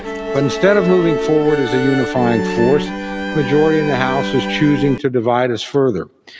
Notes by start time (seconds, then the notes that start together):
0.00 A3 C#4 A4 E5
1.45 D4 F#5
2.14 F#3 A5
2.84 G3 B4 G5